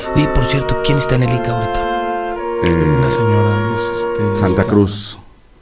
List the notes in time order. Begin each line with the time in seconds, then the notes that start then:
0.00 C4 F#4 A4 D#5
0.59 A#3 A#4
1.18 A3 F4 C5 F5
2.34 A#3 A#4 C#5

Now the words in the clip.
Oye, por cierto, ¿quién está en el ICA ahorita? Eh, Una señora es este Santa esta- Cruz.